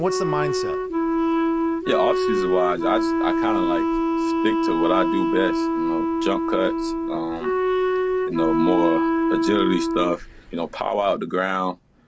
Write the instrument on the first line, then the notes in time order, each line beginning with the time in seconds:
clarinet
0.00 F#4
0.89 E4
1.82 F#4
2.77 E4
7.40 F#4
8.31 E4